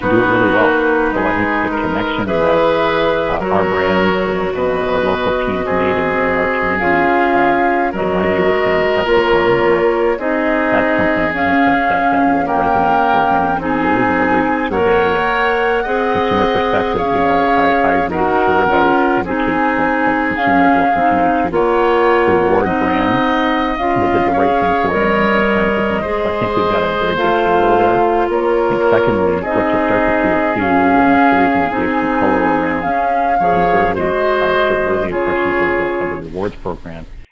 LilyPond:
<<
  \new Staff \with { instrumentName = "flute" } { \time 4/4 \tempo 4 = 53 b'2 e''4 cis''4 | dis''2 f''4 dis''4 | cis''4 dis''4 f''4 g''4 | gis''4 fis''2 f''4 |
fis''4 gis''4 f''4 fis''4~ | fis''4 f''4 dis''2 | f''4 cis''4 dis''4 f''4 | gis''4 f''4 dis''4 cis''4 | }
  \new Staff \with { instrumentName = "oboe" } { \time 4/4 fis'4 gis'8 ais'8 b'4 ais'4 | b'4 gis'2 ais'4~ | ais'4 gis'2 ais'4 | gis'4 cis''4 dis''4 cis''4 |
ais'4 gis'2 cis''4 | dis''4. cis''4. c''4~ | c''4 ais'4 gis'2~ | gis'4. cis''8 c''4 gis'4 | }
  \new Staff \with { instrumentName = "clarinet" } { \time 4/4 dis'2 gis'4 fis'4~ | fis'2 f'4 fis'4 | f'4 dis'4 cis'4 ais4 | dis'4 ais'4 gis'2 |
fis'8 f'8 dis'4 cis'8 dis'8 f'4 | dis'4 f'8 gis'8 ais'4 gis'4 | f'2 dis'4 cis'4 | dis'4 cis'8 gis'8 fis'4 f'4 | }
  \new Staff \with { instrumentName = "bassoon" } { \time 4/4 b8 ais8 gis4 e4 fis4 | b,4 c'4 cis'4 fis8 gis8 | ais4 c'4 cis'2 | c'4 ais4 c'4 cis'4 |
dis'8 cis'8 c'4 cis'8 c'8 ais4 | c'4 cis'4 g4 gis4 | a4 ais4 c'4 cis'4 | c'4 cis'8 f8 gis4 cis4 | }
>>